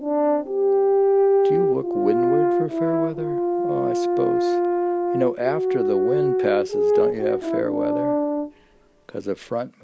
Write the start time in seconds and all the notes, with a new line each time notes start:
0.00 D4
0.45 G4
1.82 F4
2.68 E4
3.15 F4
5.40 F#4
6.69 G#4
7.18 F#4
7.42 E4
7.62 D4